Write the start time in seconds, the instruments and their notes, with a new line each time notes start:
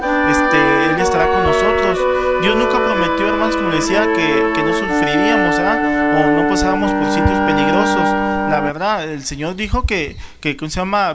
0.00 bassoon B3, clarinet D4, oboe D5, flute G5
0.49 clarinet E4
0.96 bassoon A#3, clarinet F#4, oboe C#5, flute F#5
1.45 flute E5
1.94 bassoon B3, oboe B4, flute D5
2.43 bassoon A3
2.92 bassoon G#3, clarinet E4
3.86 bassoon A3, oboe A4, flute C#5
4.85 bassoon D4, clarinet D4, flute F#5
5.82 bassoon D3
6.80 bassoon G3, oboe A#4, flute G5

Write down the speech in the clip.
este, Él estará con nosotros. Dios nunca prometió, hermanos, como le decía, que, que no sufriríamos ¿ah? o no pasáramos por sitios peligrosos. La verdad, el Señor dijo que, que se llama?